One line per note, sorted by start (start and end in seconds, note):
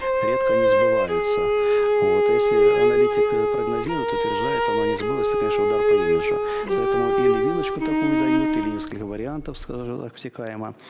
0.00 1.07 C5
1.07 3.85 G#4
3.87 4.98 A#4
5.00 6.67 G#4
6.67 7.78 G4
7.78 8.89 D#4